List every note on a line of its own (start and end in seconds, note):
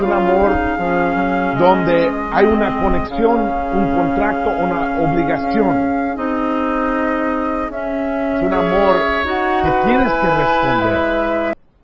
0.00 0.77 C#3
0.00 0.39 F4
0.00 8.50 G#4
0.00 1.55 F5
0.39 0.77 D#4
0.78 1.15 F3
0.78 2.31 C#4
1.15 1.53 F#3
1.54 3.08 G#3
1.54 3.09 D#5
2.31 3.08 C4
3.09 5.40 C#3
3.09 6.15 C#4
3.09 6.16 F5
5.41 6.16 C#4
6.15 7.69 C4
6.15 7.69 D#4
6.15 7.70 D#5
7.69 9.23 C#4
7.69 8.48 C#4
7.69 9.25 E5
8.49 9.24 G#4
8.49 9.64 C#5
9.23 10.00 D#4
9.23 10.01 F#4
9.23 10.04 F#5
9.64 11.53 B4
10.03 10.77 E4
10.03 11.53 E4
10.03 10.79 G#5
10.77 11.53 G#3
10.77 11.53 E5